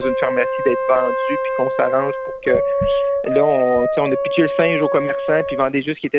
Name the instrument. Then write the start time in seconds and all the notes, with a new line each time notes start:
horn
0.00 C5
2.44 C#5
3.25 D#5
4.04 C#5